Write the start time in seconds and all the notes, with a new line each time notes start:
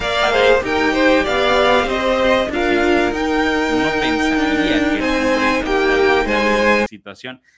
0.00 A#3 A#4 D5 F5
0.30 G#4 C5
0.60 D#4 G4 A#4 G5
0.93 C5
1.23 B3 D5 F5
1.84 C4 C5 D#5
2.49 D4 F4 A#4 F5
3.11 D#4 G5
4.36 D4
4.99 C4 C5 G#5
5.62 A#3 G4 G5
6.25 G#3 C5 G#5